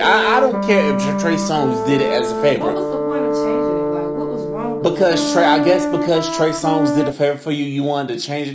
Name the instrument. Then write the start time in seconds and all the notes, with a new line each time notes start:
bassoon
0.00 A3
0.49 G3
1.53 A3
2.57 D3
5.08 D4
6.12 E4
6.61 D4